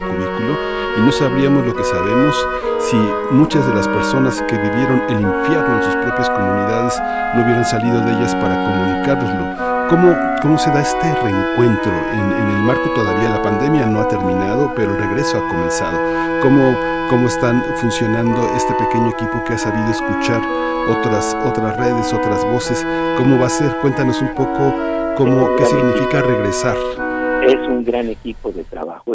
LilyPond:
<<
  \new Staff \with { instrumentName = "flute" } { \time 4/4 \tempo 4 = 69 cis''2 dis''4 b'4 | cis''4 b'4 cis''4 dis''4 | f''4 fis''2 dis''8 e''8 | fis''4 gis''2 fis''4~ |
fis''4 gis''2.~ | gis''4 a''4 gis''2 | fis''2 gis''2 | fis''8 e''8 dis''2 b'4 | }
  \new Staff \with { instrumentName = "oboe" } { \time 4/4 ais'2 b'4 dis'4 | ais'4 gis'4 fis'2 | gis'4 ais'2 fis'4 | b'2 cis''2 |
b'1~ | b'2. cis''4~ | cis''4 b'2. | ais'4 b'2 fis'4 | }
  \new Staff \with { instrumentName = "clarinet" } { \time 4/4 fis'2. gis'4 | dis'2 cis'4 b4~ | b4 cis'2 b4~ | b8 fis'8 e'2. |
dis'4 e'2.~ | e'4 fis'4 e'2~ | e'4 dis'4 e'4. dis'8 | e'4 fis'2 dis'4 | }
  \new Staff \with { instrumentName = "bassoon" } { \time 4/4 fis8 gis8 ais8 fis8 b4 ais8 gis8 | g4 gis4 ais4 b4 | gis4 fis2 b8 cis'8 | dis'4 e'8 dis'8 cis'8 b8 a4 |
b4 e2.~ | e4 dis'4 e'8 dis'8 cis'8 b8 | a4 b4 e4 e'8 dis'8 | cis'4 b2 b,4 | }
>>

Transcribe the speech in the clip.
cubículo y no sabríamos lo que sabemos si muchas de las personas que vivieron el infierno en sus propias comunidades no hubieran salido de ellas para comunicárnoslo. ¿Cómo, cómo se da este reencuentro? En, en el marco todavía la pandemia no ha terminado, pero el regreso ha comenzado. ¿Cómo, cómo están funcionando este pequeño equipo que ha sabido escuchar otras, otras redes, otras voces? ¿Cómo va a ser? Cuéntanos un poco ¿Cómo, ¿Qué significa equipo. regresar? Es un gran equipo de trabajo,